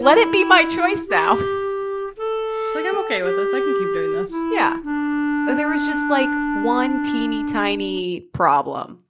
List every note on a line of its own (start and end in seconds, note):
0.01 1.06 E4
1.06 2.13 G4
2.16 3.21 A4
3.21 4.28 G4
4.28 4.82 E4
4.82 8.03 D4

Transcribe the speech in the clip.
Let it be my choice now. She's like, I'm okay with this. I can keep doing this. yeah. There was just like one teeny tiny problem.